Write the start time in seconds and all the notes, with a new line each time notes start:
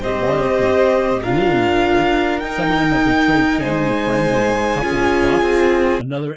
0.00 C4 G4 C5 D#5
1.22 D4 F4 A#4 F5
2.39 D#4 G5
3.59 G#3 C5 G#5
4.81 C#4 F4 G#4
5.42 C4